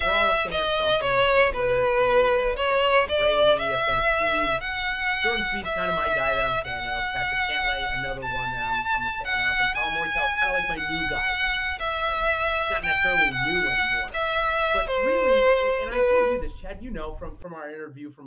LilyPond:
\new Staff \with { instrumentName = "violin" } { \time 4/4 \tempo 4 = 117 e''4 dis''4 cis''4 b'4~ | b'4 cis''4 d''4 e''4~ | e''4 fis''2 e''4~ | e''4 fis''2. |
a''2 fis''4 gis''4~ | gis''4 fis''2 e''4~ | e''4 g''4 fis''4. e''8~ | e''4 c''2 b'4 | }